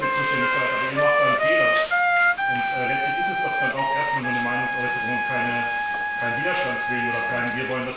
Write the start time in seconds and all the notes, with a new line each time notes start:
0.01 C5
0.95 D5
1.38 D#5
1.90 F5
2.37 G5
3.75 A#5
4.21 G#5